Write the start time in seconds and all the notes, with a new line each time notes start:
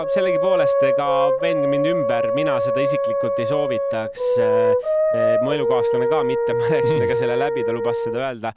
0.00 C#5
1.05 C5
1.38 C#5
4.16 B4
4.83 D#5
5.49 A#4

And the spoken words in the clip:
sellegipoolest ega veenge mind ümber, mina seda isiklikult ei soovitaks. Eh, eh, mu elukaaslane ka mitte, ma rääkisin temaga selle läbi, ta lubas seda öelda.